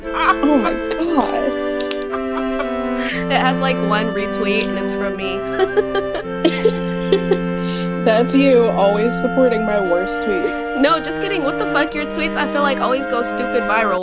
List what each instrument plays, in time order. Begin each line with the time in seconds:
0.00 cello A3, viola E4, clarinet A4 C5
1.05 cello B3, viola D4, clarinet G4 D5
2.09 viola C4, cello C4, clarinet E5
2.62 viola B3
3.11 cello F3, viola C4, clarinet A4 D5
4.14 cello G3, viola B3, clarinet G4
5.19 cello C3, viola C4, clarinet E5
5.71 clarinet D5
6.20 cello F3, clarinet A4 C5
8.80 clarinet F5
9.82 cello A#3, viola D4, clarinet A#4
10.86 cello D#3, viola D#4, clarinet G5
11.37 viola D4, clarinet F5
11.91 cello G3, viola D#4, clarinet D#5
12.95 cello G#3, clarinet C5 F5